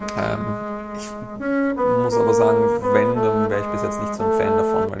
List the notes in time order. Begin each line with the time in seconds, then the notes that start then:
0.00 G#3
1.39 C#4
1.76 B3
2.10 A#3
2.81 B3
3.14 A3
3.50 G#3
4.17 A3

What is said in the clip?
Ähm, ich muss aber sagen, wenn, dann wäre ich bis jetzt nicht so ein Fan davon, weil